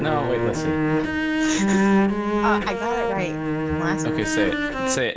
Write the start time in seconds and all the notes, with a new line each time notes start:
0.00 A#2
0.53 D#3
1.04 D#4
1.57 G3
2.09 G#3
2.63 A#3
3.16 D#3
4.22 D#4
4.49 D4
4.72 C4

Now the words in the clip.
No, wait. Let's see. Uh, I got it right last Okay, say it. Say it.